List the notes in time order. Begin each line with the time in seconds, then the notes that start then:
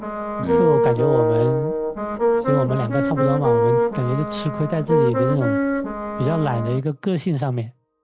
0.00 G#3
0.47 A#3
0.95 D#3
1.95 G#3
2.18 A#3
2.43 C4
2.67 G#3
2.89 C#4
3.16 C4
3.42 A#3
3.90 G#3
4.87 A#3
5.13 C4
5.38 C#4
5.83 G#3